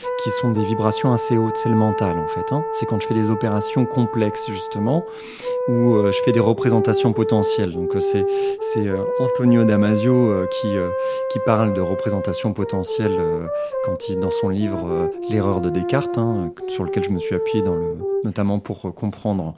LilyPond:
\new Staff \with { instrumentName = "horn" } { \time 4/4 \tempo 4 = 105 b'4 a'2.~ | a'1~ | a'4. b'2 g'8~ | g'8 a'4 g'4. a'8 b'8~ |
b'8 c''2.~ c''8~ | c''2 ais'8 a'4 d''8 | c''8 ais'4 e'8 g'8 f'4.~ | f'4 fis'8 g'8 a'4. g'8 | }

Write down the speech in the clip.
qui sont des vibrations assez hautes. C'est le mental en fait. Hein. C'est quand je fais des opérations complexes justement, où je fais des représentations potentielles. Donc c'est Antonio Damasio qui qui parle de représentations potentielles quand il dans son livre L'erreur de Descartes, hein, sur lequel je me suis appuyé dans le notamment pour comprendre.